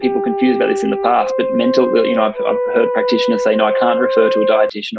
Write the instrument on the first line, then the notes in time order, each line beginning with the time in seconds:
horn
0.00 G4
1.17 C5
2.35 B4
3.52 C5